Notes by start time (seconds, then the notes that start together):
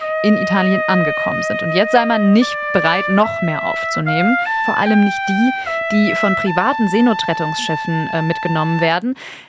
0.00 D#5
2.40 D5
3.22 E5
4.05 F5
4.45 A5
4.85 G5
5.66 E5
6.46 A5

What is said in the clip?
in Italien angekommen sind. Und jetzt sei man nicht bereit, noch mehr aufzunehmen. Vor allem nicht die, die von privaten Seenotrettungsschiffen äh, mitgenommen werden.